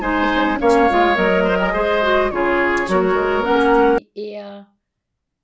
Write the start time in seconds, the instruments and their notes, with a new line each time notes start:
0.00 bassoon G#3, clarinet D#4, oboe C5, flute G#5
0.60 bassoon A#3, clarinet C#4, oboe C#5, flute F5
0.90 bassoon G#3, clarinet F4
1.14 bassoon F#3, clarinet A#4, flute D#5
1.43 oboe C5
1.58 oboe A#4
1.73 bassoon G#3, clarinet G#4, oboe C5
2.02 clarinet F#4
2.30 bassoon C#3, clarinet F4, oboe G#4, flute C#5
2.87 bassoon F#3, clarinet F#4, oboe A#4
3.14 bassoon G#3
3.43 bassoon A#3, clarinet C#4, flute F#5